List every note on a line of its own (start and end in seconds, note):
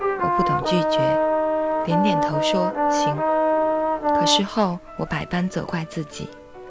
0.00 0.19 G4
0.19 0.62 F4
0.64 1.88 D#4
1.88 2.31 D4
2.31 2.73 D#4
2.74 3.16 D4
3.17 4.01 D#4
4.01 4.43 D4